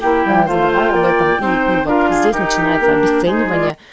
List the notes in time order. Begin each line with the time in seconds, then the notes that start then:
0.00 A#3 E4 G4 G5
0.25 G3
0.45 A3 F4 C5 F5
0.72 G5
0.91 A#3 D5
1.40 C4 D#4 C5
1.84 D4 F4 A#4 F5
2.09 G#4
2.32 D#4 G4 A#4
2.79 A#3 D4
3.25 G#3 D#4 G#4 C5
3.49 F4 D5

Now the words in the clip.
э, забывая об этом. И ну, вот здесь начинается обесценивание